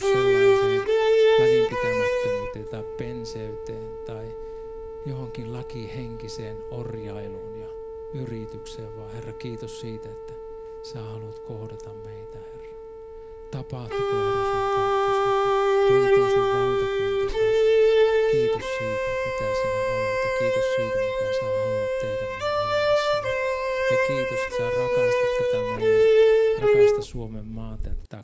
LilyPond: \new Staff \with { instrumentName = "violin" } { \time 4/4 \tempo 4 = 71 g'4 a'4 b'4 a'4~ | a'1~ | a'1~ | a'1~ |
a'8 g'2.~ g'8~ | g'8 a'4. c''2~ | c''2~ c''8 d''4 c''8~ | c''4 b'4. a'4 gis'8 | }